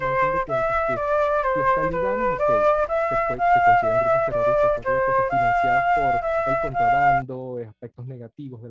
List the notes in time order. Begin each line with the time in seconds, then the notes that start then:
0.00 C5
0.48 E5
0.96 D5
1.43 C5
1.91 B4
2.38 D5
2.88 E5
3.38 F5
3.82 E5
4.30 D5
4.84 C5
5.29 F5
6.21 E5
6.73 F5